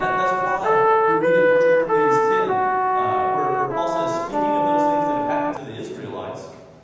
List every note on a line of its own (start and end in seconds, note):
0.00 0.61 F#4
0.64 1.22 A4
1.22 1.84 B4
1.88 2.47 A4
2.47 3.70 F#4
3.70 4.31 E4
4.31 5.54 D4